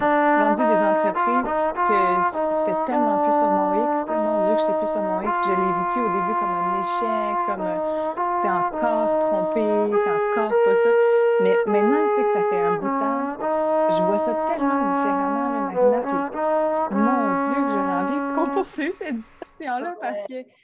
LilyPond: \new Staff \with { instrumentName = "trombone" } { \time 4/4 \tempo 4 = 103 d'4 dis'4 f'8 dis'8 f'4 | dis'4 d'2 dis'4~ | dis'4 f'2.~ | f'4 dis'4 f'4 dis'4~ |
dis'4 gis'4 ais'2 | gis'2 cis'4 dis'4~ | dis'4 cis'2 b8 cis'8 | dis'4 cis'2. | }